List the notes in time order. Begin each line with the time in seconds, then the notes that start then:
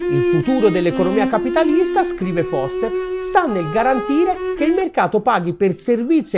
0.00 F4
0.43 D#4
0.89 C4
1.32 F4
2.20 F#4
3.47 G#4
4.35 F#4
4.57 E4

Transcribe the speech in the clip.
Il futuro dell'economia capitalista, scrive Foster, sta nel garantire che il mercato paghi per servizi